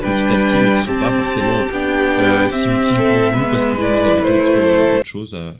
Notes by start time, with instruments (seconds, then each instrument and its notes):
0.00 cello G3, viola D4, violin B4 G5
0.85 cello C4, viola C4, violin G4 A5
1.71 cello B3, viola D4, violin G5
2.50 cello C4, viola C4, violin E5
2.97 violin A4
3.32 cello G#3, viola B3, violin B4
3.78 viola E4, violin D5
4.20 cello A3, violin C5
4.60 violin A4